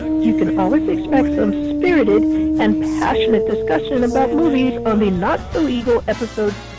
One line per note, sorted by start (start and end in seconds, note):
0.00 1.02 D#4
1.07 2.02 D4
2.02 3.04 D#4
3.10 4.09 A3
4.09 5.11 A#3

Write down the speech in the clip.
you can always expect some spirited and passionate discussion about movies on the Not So Evil Episodes